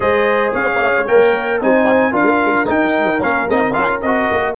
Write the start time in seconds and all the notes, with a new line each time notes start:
0.00 G#3 G#4 C5 D#5
0.53 C#4 C#5 F5
1.07 A#3 A#4 G5
1.60 C4 D#4 C5 G#5
2.11 D4 F4 A#4 F5
2.65 D#4 G5
3.21 A#3 C#4 F5
3.49 C4 D#4 D#5
3.73 C#4 F4 F5
4.01 C4 F#4 D#5
4.30 A#3